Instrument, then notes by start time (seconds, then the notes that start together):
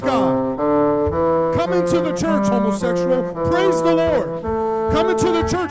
bassoon
0.01 C3
0.56 D3
1.10 E3
1.64 F3
2.25 G3
2.79 F3
3.33 E3
4.41 A3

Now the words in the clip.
God. Come into the church, homosexual. Praise the Lord. Come into the church,